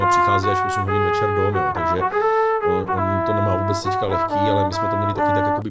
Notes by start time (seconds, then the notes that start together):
0.00 F4
0.42 F#4
0.87 G#4
1.53 F#4
1.76 E4
2.00 F#4
2.12 G#4
2.21 A4
2.61 G#4
2.87 F#4
2.97 E4
3.84 F#4
4.10 E4
4.29 D4
4.71 E4
5.17 D4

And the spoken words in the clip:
a přichází až 8 hodin večer dom, jo. takže on, on, to nemá vůbec teďka lehký, ale my jsme to měli taky tak jakoby